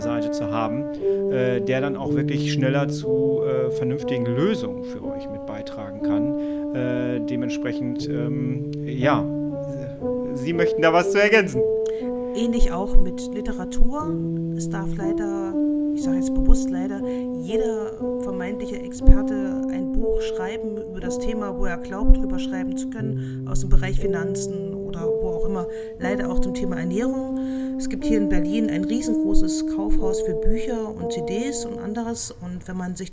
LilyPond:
\new Staff \with { instrumentName = "tuba" } { \time 4/4 \tempo 4 = 60 d'4 g4 d4 a4 | b4 cis'4 d'2 | d4 d'8 cis'8 b8 a8 g8 a8 | b2 e4 e'8 d'8 |
c'4 b8 a8 b4 c'4 | a4 b4 c'4 c4 | g4 a4 b4 c'4 | d'4 dis'4 a4 ais4 | }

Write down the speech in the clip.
Seite zu haben, äh, der dann auch wirklich schneller zu äh, vernünftigen Lösungen für euch mit beitragen kann. Äh, dementsprechend, ähm, ja, Sie möchten da was zu ergänzen. Ähnlich auch mit Literatur. Es darf leider ich sage jetzt bewusst leider, jeder vermeintliche Experte ein Buch schreiben über das Thema, wo er glaubt, drüber schreiben zu können, aus dem Bereich Finanzen oder wo auch immer, leider auch zum Thema Ernährung. Es gibt hier in Berlin ein riesengroßes Kaufhaus für Bücher und CDs und anderes. Und wenn man sich